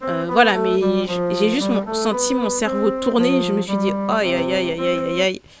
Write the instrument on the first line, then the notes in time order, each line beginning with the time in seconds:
bassoon
0.00 C4
0.27 B3
0.51 A3
0.80 G3
1.06 F3
1.59 G3
1.85 A3
2.09 B3
2.64 C4
3.17 F3
3.66 G3
4.22 C3
4.77 C4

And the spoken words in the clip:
Euh, voilà, mais j'ai juste mon- senti mon cerveau tourner. et Je me suis dit, aïe, aïe, aïe, aïe, aïe, aïe.